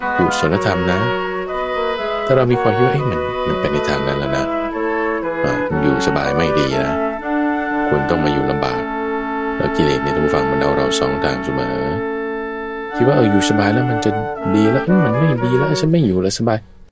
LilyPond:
<<
  \new Staff \with { instrumentName = "flute" } { \time 4/4 \tempo 4 = 121 b'4 cis''2 dis''4 | e''4 fis''4 dis''2~ | dis''8 e''4 cis''4 b'4 a'8~ | a'8 d''4 e''4 fis''4.~ |
fis''4. e''2~ e''8~ | e''1~ | e''2 fis''2~ | fis''4 e''4 d''4 cis''4 | }
  \new Staff \with { instrumentName = "oboe" } { \time 4/4 fis'8 f'8 ais'2 b'4~ | b'4 cis''4 b'2~ | b'4. a'4 gis'4 fis'8~ | fis'4 b'8 a'2~ a'8~ |
a'1~ | a'1~ | a'1~ | a'4. g'8 fis'8 gis'8 ais'4 | }
  \new Staff \with { instrumentName = "clarinet" } { \time 4/4 b4 fis'2. | gis'4 fis'2.~ | fis'8 e'2~ e'8 d'8 cis'8~ | cis'8 b8 g'8 cis'4 d'4.~ |
d'4. cis'2~ cis'8~ | cis'1~ | cis'2 d'2~ | d'4 cis'4 d'8 e'8 fis'4 | }
  \new Staff \with { instrumentName = "bassoon" } { \time 4/4 gis4 fis2 b8 ais8 | gis4 ais4 b4 fis8 a8~ | a8 gis4 a4 e4 fis8~ | fis8 b4 a4 d'4 d8~ |
d4. a2~ a8~ | a1~ | a2 d'2 | d4 a4 b4 fis4 | }
>>